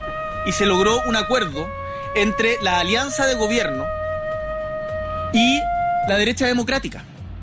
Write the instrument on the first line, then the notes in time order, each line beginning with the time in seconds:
flute
0.00 D#5
1.53 C#5
3.07 D#5
5.33 F5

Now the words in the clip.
y se logró un acuerdo entre la alianza de gobierno y la derecha democrática.